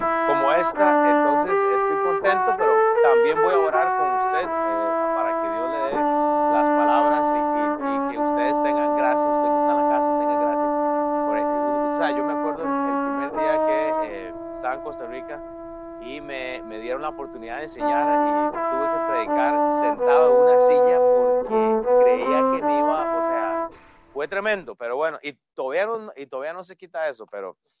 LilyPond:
\new Staff \with { instrumentName = "trombone" } { \time 4/4 \tempo 4 = 81 e'4 d'4 g'4 fis'8 a'8 | ais'8 a'16 g'16 fis'4 e'2 | d'2~ d'8 cis'8 d'4~ | d'1~ |
d'4 cis'4 dis'4 e'4~ | e'1 | d'4 e'4 d'4 b4~ | b4 a8 b8 c'8 d'8 e'4 | }